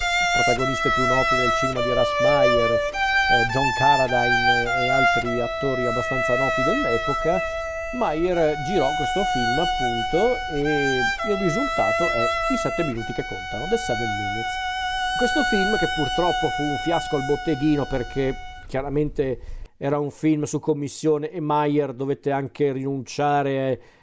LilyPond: \new Staff \with { instrumentName = "violin" } { \time 4/4 \tempo 4 = 103 f''4 e''2 d''4~ | d''4 g''4 a''4 g''4 | f''4 e''2.~ | e''2~ e''16 fis''4.~ fis''16~ |
fis''2~ fis''16 g''4 e''8.~ | e''2~ e''16 fis''4.~ fis''16~ | fis''1~ | fis''1 | }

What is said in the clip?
protagoniste più note del cinema di Russ Meyer, John Carradine e altri attori abbastanza noti dell'epoca, Meyer girò questo film appunto e il risultato è I sette minuti che contano, The Seven Minutes. Questo film che purtroppo fu un fiasco al botteghino perché chiaramente era un film su commissione e Mayer dovette anche rinunciare